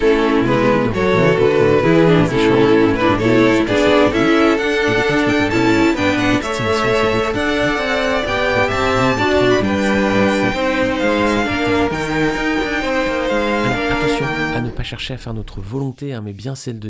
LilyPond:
<<
  \new Staff \with { instrumentName = "violin" } { \time 4/4 \tempo 4 = 131 a'4 b'4 cis''4 b'4~ | b'4 a'4. b'8 cis''4 | d''4 e''4 fis''4. g''8 | a''4 g''8 fis''8 e''2 |
fis''2 g''4 a''4~ | a''8. b''16 g''2. | f''2 g''2~ | g''4 f''2 g''4 | }
  \new Staff \with { instrumentName = "violin" } { \time 4/4 e'2 a'2 | gis'4 e'2 a'4 | gis'4 a'2.~ | a'4 b'4 cis''2 |
d''2. e''4 | d''4 b'2 c''4~ | c''4 ais'2. | c''2 ais'2 | }
  \new Staff \with { instrumentName = "viola" } { \time 4/4 cis'4 b4 fis'2 | e'8 d'8 cis'4. d'8 e'4 | d'4 e'4 d'2 | e'4 d'4 a'2~ |
a'2 g'2 | fis'4 d'2 dis'4~ | dis'4 d'4 dis'2~ | dis'2 d'4 ais4 | }
  \new Staff \with { instrumentName = "cello" } { \time 4/4 a4 gis4 fis8 e8 d4 | e4 a,2 a4 | b4 cis'4 d'2 | cis'4 b4 a2 |
d'4 c'4 b4 c'4 | d'4 g2 c'4 | gis4 ais4 dis4 dis'8 d'8 | c'8 ais8 gis4 ais4 dis4 | }
>>